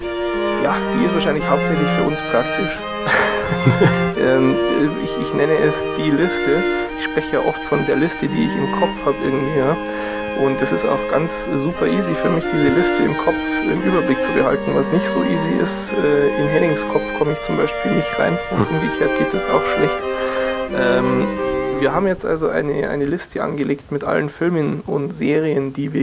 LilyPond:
<<
  \new Staff \with { instrumentName = "violin" } { \time 4/4 \tempo 4 = 87 d''4 dis''4 f''4 g''4 | dis''4 f''4 d''4 dis''4~ | dis''4 f''4 g''2 | ais''4 gis''2.~ |
gis''4 dis''4 f''4 g''4 | gis''4 ais''2 gis''4~ | gis''8 g''8 f''2 g''4 | f''4 dis''4 d''8 c''4. | }
  \new Staff \with { instrumentName = "violin" } { \time 4/4 ais'2 c''8 d''8 dis''4 | c''2 ais'2~ | ais'1~ | ais'4 c''2.~ |
c''2 ais'2 | c''4 cis''2 c''4~ | c''4 d''2 ais'8 c''8 | d''4 c''4 b'4 g'4 | }
  \new Staff \with { instrumentName = "viola" } { \time 4/4 f'4 g'4 gis'4 ais'4 | gis'4. g'8 f'4 g'4~ | g'4 f'4 dis'2~ | dis'1~ |
dis'4 gis'8 g'8 f'4 dis'4~ | dis'4 ais2 dis'4~ | dis'4 ais'2 g'4~ | g'2 f'8 dis'4. | }
  \new Staff \with { instrumentName = "cello" } { \time 4/4 ais8 gis8 g4 f4 dis4 | gis4 f4 ais4 dis4~ | dis4 d'4 dis'2 | g4 gis2.~ |
gis4 c'4 d'4 dis'4 | c'4 g2 gis4~ | gis4 ais2 dis'4 | b4 c'4 g4 c4 | }
>>